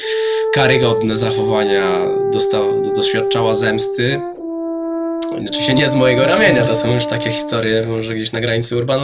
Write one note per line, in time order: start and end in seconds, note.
0.00 1.09 A4
1.11 4.08 G4
4.08 4.35 F4
4.38 5.44 E4
5.44 7.63 D4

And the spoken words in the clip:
karygodne zachowania doświadczała zemsty Oczywiście nie z mojego ramienia, to są już takie historie, może gdzieś na granicy Urban